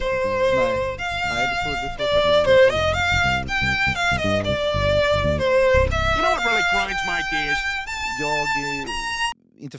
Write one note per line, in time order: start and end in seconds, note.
0.00 0.98 C5
0.98 1.96 F5
1.99 2.45 D5
2.45 2.69 C5
2.69 2.93 D#5
2.93 3.42 F5
3.48 3.95 G5
3.95 4.17 F5
4.17 4.42 D#5
4.44 5.38 D5
5.38 5.87 C5
5.91 6.37 E5
6.37 6.87 F5
6.88 7.86 G5
7.86 8.84 A5
8.87 9.32 A#5